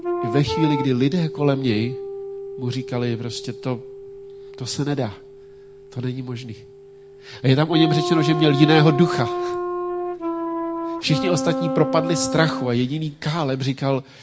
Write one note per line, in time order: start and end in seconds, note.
0.00 0.42 F4
0.45 0.87 A4
0.87 7.63 G4
7.64 10.16 F4
10.16 11.01 E4
11.04 12.73 C4